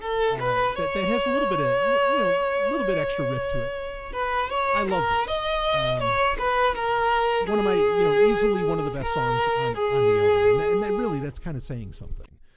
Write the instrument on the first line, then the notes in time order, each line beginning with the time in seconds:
violin
0.00 A4
0.39 B4
0.75 C#5
4.12 B4
4.50 C#5
4.90 A#4
5.27 D#5
5.99 C#5
6.38 B4
6.75 A#4
7.46 G#4
9.02 A#4
9.74 G#4